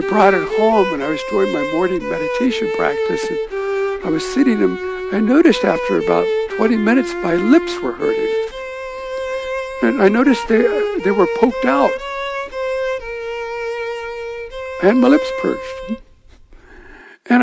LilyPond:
\new Staff \with { instrumentName = "violin" } { \time 4/4 \tempo 4 = 120 g'4 a'8 b'8 c''2 | b'4 a'2 g'4 | fis'2. b'4 | a'4 g'8 f'2~ f'8 |
a'4 c''2.~ | c''8 ais'8 gis'4 ais'4 c''4 | cis''4 c''4 ais'2~ | ais'4 c''2. | }